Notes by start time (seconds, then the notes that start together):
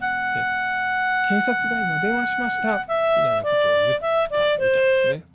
0.00 F#5
2.87 E5
3.43 D5
4.00 E5
4.30 D5
4.58 C5